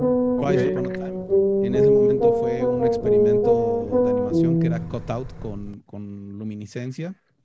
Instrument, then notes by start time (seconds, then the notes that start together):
tuba
0.00 B3
0.47 F#3
1.29 G3
1.73 G#3
2.20 A#3
2.59 B3
2.79 A#3
3.03 G#3
3.43 A#3
3.91 B3
4.30 E3